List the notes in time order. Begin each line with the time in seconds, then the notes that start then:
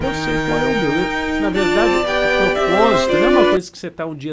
0.00 D#3 D#4 A#4 G5
1.01 D#4
1.52 D4 F4 D5 A5
1.81 C4
2.04 B3 G4 G5
2.54 C4 E5
2.79 C5
3.07 D4 F4 D5
3.32 B4